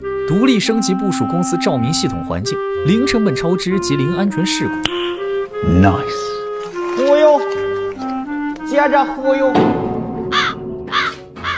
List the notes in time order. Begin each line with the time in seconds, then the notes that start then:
0.00 G4
0.61 C4
2.42 G4
3.68 F4
4.27 D#4
4.86 F4
5.16 G4
5.50 G#4
6.72 F4
7.33 G4
7.94 C4
8.24 D4
8.55 D#4
9.20 D4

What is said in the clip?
独立升级部署公司照明系统环境，零成本超支及零安全事故。Nice，忽悠。接着忽悠，